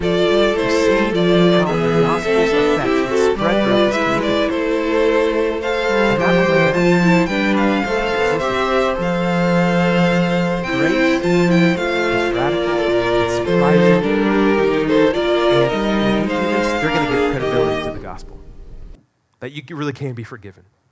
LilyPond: <<
  \new Staff \with { instrumentName = "violin" } { \time 4/4 \tempo 4 = 107 d''4 c''4 d''4 e''4~ | e''2 d''4 e''8 d''8 | c''2 f''4 g''4 | a''4 g''8 f''4. e''4 |
f''2. g''4 | a''8 g''8 f''4 d''2 | c''4 ais'4. c''8 d''4 | dis''4 f''2 dis''4 | }
  \new Staff \with { instrumentName = "violin" } { \time 4/4 a'2. gis'4 | a'4 g'8 a'8 b'2 | a'2 c''2~ | c''4 b'4 c''2~ |
c''1~ | c''2~ c''8 ais'16 a'16 ais'4 | a'4. g'4 a'8 ais'4~ | ais'4 c''4 ais'8 gis'8 g'4 | }
  \new Staff \with { instrumentName = "viola" } { \time 4/4 f'4 e'4 f'4 b4 | c'8 d'8 e'8 fis'8 g'8 f'8 e'4~ | e'2 a'4 g'4 | f'8 e'8 d'4 a'4 g'4 |
a'2. e'4 | f'8 e'8 f'2.~ | f'8 dis'8 d'4 dis'4 f'4 | dis'2 d'4 ais4 | }
  \new Staff \with { instrumentName = "cello" } { \time 4/4 f8 g8 a8 g8 f4 e4 | a8 b8 c'4 g4 gis4 | a2~ a8 g8 f8 e8 | f4 g4 a8 b8 c'4 |
f2. c'4 | f4 a4 ais4 ais,4 | f4 g4 dis4 ais4 | g4 gis4 ais4 dis4 | }
>>